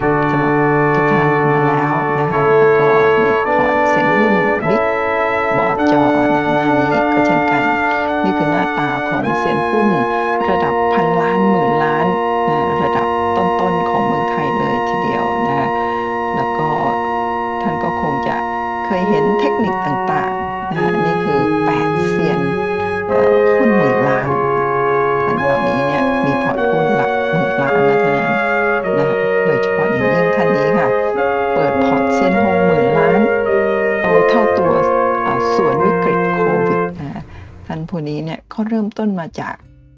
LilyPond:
<<
  \new Staff \with { instrumentName = "trumpet" } { \time 4/4 \tempo 4 = 52 d''2 cis''4 d''4 | e''4 fis''4 f''4 fis''4 | gis''4 ais''2.~ | ais''1~ |
ais''2 gis''2 | dis''4 cis''4 gis''4 fis''4 | f''4 dis''2 f''4~ | f''4 dis''4 cis''4 c''4 | }
  \new Staff \with { instrumentName = "horn" } { \time 4/4 a'2.~ a'8 gis'8 | a'1 | cis''1~ | cis''1~ |
cis''1 | c''4 gis'4 cis''2~ | cis''2 c''4 cis''4~ | cis''4. c''4 ais'4 a'8 | }
  \new Staff \with { instrumentName = "trombone" } { \time 4/4 fis'2 e'4 d'4 | e'4 d'2. | f'1~ | f'1~ |
f'4 fis'4 gis'2~ | gis'8 fis'8 f'2 fis'4 | gis'4 ais'4 gis'2 | ais'4. f'2~ f'8 | }
  \new Staff \with { instrumentName = "tuba" } { \time 4/4 d2 a4 b4 | cis'4 d'2. | ais1~ | ais1~ |
ais8 gis8 fis4 f8 dis8 f8 fis8 | gis4 cis4 cis'8 c'8 ais4 | gis4 fis4 gis4 cis'8 c'8 | ais8 gis8 g8 a8 ais4 f4 | }
>>